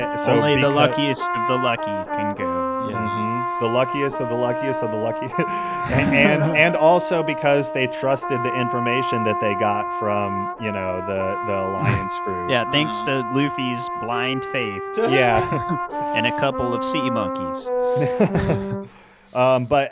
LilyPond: \new Staff \with { instrumentName = "trombone" } { \time 4/4 \tempo 4 = 102 d'4. dis'8 f'4 dis'8 d'8 | c'4 f'2 dis'4~ | dis'4 f'4 dis'2~ | dis'2 f'2~ |
f'2 e'4 f'4~ | f'1 | g'2 f'4 d'4 | c'2 b4 g4 | }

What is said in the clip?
eh, So Only the luckiest of the lucky can go. Yeah. Mhm. Mhm. The luckiest of the luckiest of the luckiest, and, and and also because they trusted the information that they got from you know the the alliance crew. Yeah, thanks Mhm. to Luffy's blind faith yeah. and a couple of sea monkeys. um, but